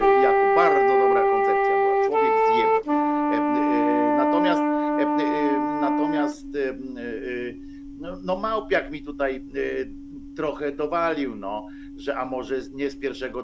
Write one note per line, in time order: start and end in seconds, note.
0.00 2.10 G4
2.10 2.80 A4
2.83 6.33 D4
6.33 13.39 C#4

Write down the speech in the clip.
Jakub, bardzo dobra koncepcja była. Człowiek zjeb. E, e, natomiast e, natomiast no, no Małpiak mi tutaj trochę dowalił, no, że a może nie z pierwszego